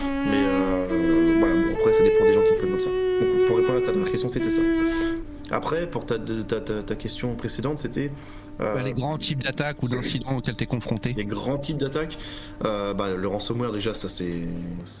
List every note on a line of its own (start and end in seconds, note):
0.00 0.87 C#4
0.89 1.74 E4
1.74 2.58 A4
2.58 4.32 F#4
4.39 5.21 E4
5.21 14.78 D4